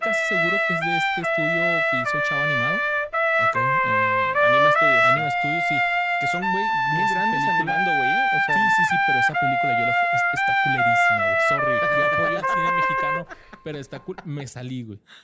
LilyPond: \new Staff \with { instrumentName = "trumpet" } { \time 4/4 \tempo 4 = 145 e''2 g''4 e''4~ | e''4 d''2~ d''8 e''8~ | e''8 c''2 d''4 e''8~ | e''8 f''2. a''8~ |
a''2~ a''8 g''4.~ | g''8 a''4 g''4 f''4.~ | f''4 g''4 f''4 e''4 | d''2 c''2 | }